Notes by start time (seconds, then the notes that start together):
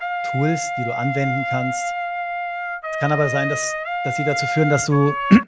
0.00 F5
2.82 D#5
3.84 F5
4.90 C#5